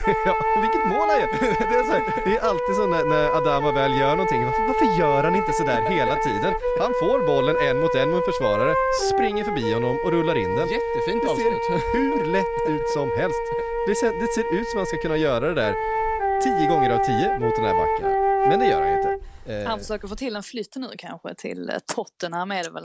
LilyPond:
\new Staff \with { instrumentName = "flute" } { \time 4/4 \tempo 4 = 100 a'4. gis'8 a'2 | b'2 a'2~ | a'2. b'4~ | b'2 c''4 g'8 gis'8 |
ais'1~ | ais'1~ | ais'2 a'4 g'4~ | g'4 a'4 g'2 | }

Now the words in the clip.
Ja, och vilket mål han gör! Det är, så här, det är alltid så när, när Adama väl gör någonting, varför, varför gör han inte sådär hela tiden? Han får bollen en mot en mot en försvarare, springer förbi honom och rullar in den. Jättefint Det avslut. ser hur lätt ut som helst. Det ser, det ser ut som att han ska kunna göra det där tio gånger av tio mot den här backen. Ja. Men det gör han ju inte. Eh, Han försöker få till en flytt nu kanske till eh, Tottenham är det väl.